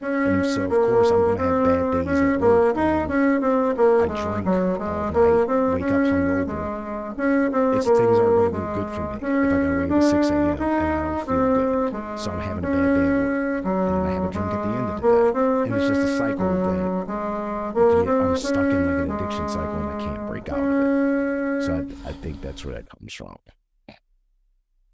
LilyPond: \new Staff \with { instrumentName = "bassoon" } { \time 4/4 \tempo 4 = 88 cis'4 ais4 c'4 cis'8 ais8 | dis'8 cis'8 c'8 ais8 gis8 fis8 gis8 ais8 | c'8 cis'4 gis4 cis'8 c'8 ais8~ | ais8 gis4 cis'4 d'4 dis'8~ |
dis'8 c'4 gis4 cis'4. | fis4 gis4 ais8 c'8 cis'4 | fis4 gis4 ais8 c'8 cis'4 | gis2 cis'2 | }